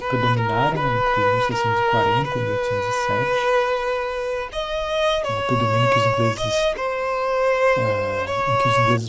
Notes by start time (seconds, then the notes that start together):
0.00 B4
0.36 A#4
0.75 B4
1.50 A#4
2.24 B4
4.52 D#5
5.23 C#5
6.37 D#5
6.76 C5
8.27 C#5